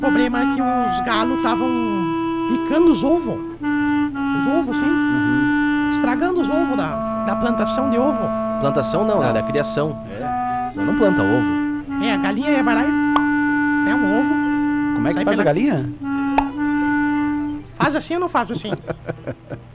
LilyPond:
\new Staff \with { instrumentName = "clarinet" } { \time 4/4 \tempo 4 = 109 d'8 cis'8 b4 e'2~ | e'2~ e'8 d'4 cis'8~ | cis'8 d'2. cis'8~ | cis'8 a2.~ a8~ |
a2~ a8 b4 d'8~ | d'4. cis'4 d'4.~ | d'1~ | d'4 cis'4 d'2 | }